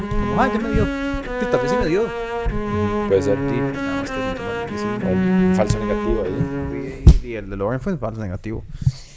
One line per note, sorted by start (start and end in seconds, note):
0.00 0.61 G#3
0.61 1.23 C#4
1.26 1.87 B3
1.87 2.49 A#3
2.50 3.12 G#3
3.13 3.74 C#3
3.74 4.05 C#4
4.07 4.36 C4
4.36 4.67 A#3
4.68 5.00 G#3
5.01 5.62 F#3
5.62 6.25 G#3
6.27 6.89 C#3